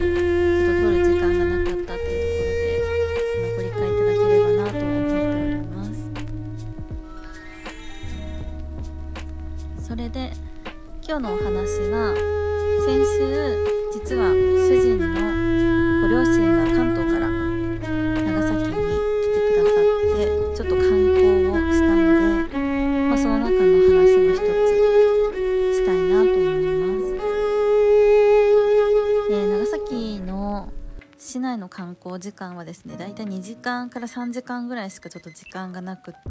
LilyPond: \new Staff \with { instrumentName = "viola" } { \time 4/4 \tempo 4 = 64 f'2 ais'2 | gis'4 d'4 dis'2~ | dis'1 | gis'2. fis'4 |
e'2. dis'4 | gis'2 fis'4 e'4 | cis'4 fis'4 gis'4 fis'4~ | fis'4 gis'2. | }